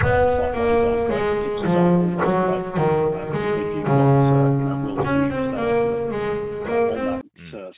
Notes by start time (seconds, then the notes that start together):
0.02 B3
0.54 A#3
1.09 G#3
1.65 F3
2.24 F#3
2.77 D#3
3.33 G#3
3.86 C#3
5.04 C#4
5.30 C4
5.56 A#3
6.11 G#3
6.68 A#3
6.95 C4